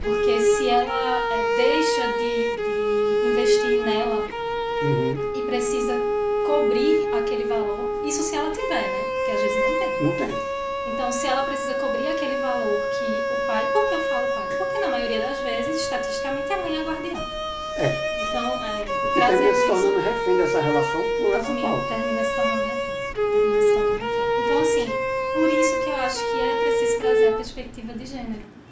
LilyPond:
\new Staff \with { instrumentName = "violin" } { \time 4/4 \tempo 4 = 70 gis'4 ais'2 gis'4~ | gis'4 ais'4 gis'2~ | gis'2 c''2 | cis''1~ |
cis''1 | dis''2 cis''8 b'8 ais'4~ | ais'4 cis''2 gis'4 | ais'4 c''4. ais'4 a'8 | }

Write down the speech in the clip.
Porque se ela é, deixa de, de investir nela uhum. e precisa cobrir aquele valor, isso se ela tiver, né? Porque às vezes não tem. Não tem. Então, se ela precisa cobrir aquele valor que o pai. Por que eu falo pai? Porque na maioria das vezes, estatisticamente, a mãe é a guardiã. É. Então, é, e termina se tornando isso, refém dessa relação por essa pauta. Termina se tornando refém. Termina se tornando refém. Então, assim, por isso que eu acho que é preciso trazer a perspectiva de gênero.